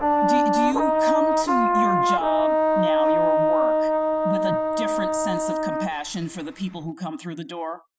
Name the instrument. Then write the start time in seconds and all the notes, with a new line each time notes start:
trombone
0.00 D4
0.78 D#4
1.46 F4
2.21 D#4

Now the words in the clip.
do do you come to your job now, your work, with a different sense of compassion for the people who come through the door